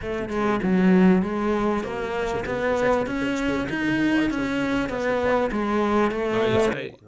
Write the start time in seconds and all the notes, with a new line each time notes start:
0.01 A3
0.29 G#3
0.62 F#3
1.22 G#3
1.83 A#3
2.45 B3
3.06 C#4
3.69 D#4
4.30 C#4
4.89 B3
5.51 G#3
6.11 A3